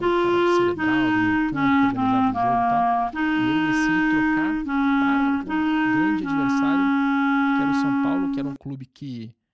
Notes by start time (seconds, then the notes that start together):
0.00 F4
0.76 D#4
1.53 C#4
1.94 C4
2.33 A#3
3.13 D#4
4.65 C#4
5.46 D#4
6.21 C#4